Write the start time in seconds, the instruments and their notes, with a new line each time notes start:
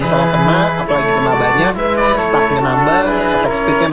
0.00 cello E3, trombone E4, flute G#4, oboe B4
0.86 cello A3, flute A4, oboe C#5
1.30 cello G#3, trombone F#4, oboe D5
1.57 cello F#3
1.74 cello G#3, trombone E4, flute B4, oboe E5
1.96 oboe D5
2.15 cello A3, flute A4, oboe C#5
2.59 cello D4, trombone F#4, oboe A4
3.04 trombone E4, flute G#4, oboe B4
3.44 cello C#4, flute A#4, oboe C#5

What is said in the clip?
misalnya iya. kena apalagi kena banyak Iya. stacknya nambah Iya, attack speednya